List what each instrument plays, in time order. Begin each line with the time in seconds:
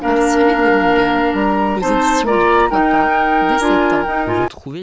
0.00 bassoon A#3, clarinet D4, oboe A#4, flute F5
1.33 bassoon G3, flute A#5
1.80 bassoon C4, clarinet D#4, oboe C5, flute A5
2.24 bassoon A#3, clarinet F4, oboe D5, flute A#5
2.69 bassoon D#4, clarinet D#4, oboe A#4, flute G5
3.59 bassoon D4, clarinet F4, flute G#5
4.03 bassoon D#4, clarinet D#4, flute G5
4.26 clarinet F4, flute G#5